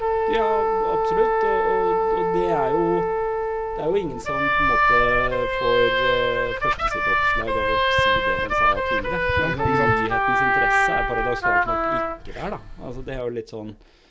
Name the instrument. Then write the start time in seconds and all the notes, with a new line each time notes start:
oboe
0.00 A4
4.24 D5
5.30 C5
6.60 D5
6.78 E5
6.90 D5
7.46 C5
8.49 D5
8.75 C5
9.03 B4
9.57 A4
10.09 G4
11.42 F4
11.65 E4